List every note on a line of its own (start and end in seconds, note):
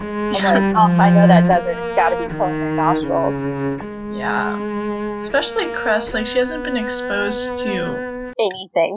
0.00 0.38 G#3
0.38 0.75 G3
0.75 1.51 F3
1.54 2.30 A#3
2.30 3.02 D#3
3.02 3.78 C#3
3.80 5.30 G#3
5.30 6.06 A#3
6.11 8.33 B3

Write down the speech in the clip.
I'm like, oh, I know that desert has got to be killing their nostrils. yeah. Especially Cress, like she hasn't been exposed to Anything.